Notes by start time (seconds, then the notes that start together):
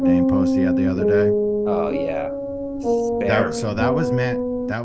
0.00 C4
0.98 G#3
1.90 C#4
2.83 A#3
3.78 B3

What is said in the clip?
Dame post he had the other day. Oh yeah, that, so that was Matt. That